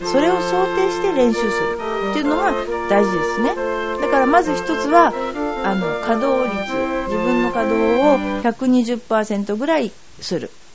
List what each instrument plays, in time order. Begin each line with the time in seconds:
0.00 bassoon F3, viola F4, saxophone A4, oboe C5
1.31 bassoon A#3, saxophone A#4, oboe D5
1.77 bassoon A3, viola G4, oboe D#5
2.00 bassoon G3
2.20 bassoon A3, viola F4, saxophone C5, oboe F5
2.44 oboe D#5
2.65 bassoon A#3, saxophone A#4, oboe D5
3.54 bassoon A3, saxophone C5, oboe C5
3.97 bassoon A#3, oboe D5
4.20 saxophone A#4
4.43 bassoon F3, saxophone A4, oboe C5
4.66 bassoon A3, saxophone C5
4.87 bassoon A#3, saxophone A#4, oboe D5
5.12 bassoon C4, oboe E5
5.33 bassoon D4, saxophone A4, oboe F5
5.54 bassoon C4
5.79 bassoon A#3, saxophone D5
6.00 bassoon A3
6.19 bassoon A#3, oboe G5
6.45 bassoon G3
6.66 bassoon C4, viola E4, saxophone C5
7.09 bassoon F3, viola F4, oboe A5
7.52 bassoon C4, viola E4, oboe G5
8.01 bassoon G3, viola D4
8.21 saxophone B4